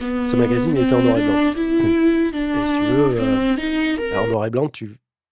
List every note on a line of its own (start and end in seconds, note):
0.00 0.75 B3
0.75 1.15 C4
1.15 1.55 D4
1.55 2.32 E4
2.32 3.12 D4
3.18 3.57 C4
3.57 3.97 D#4
3.97 4.34 A#4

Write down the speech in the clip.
ce magazine, il était en noir et blanc. Hmm. Et si tu veux, euh, bah, en noir et blanc, tu,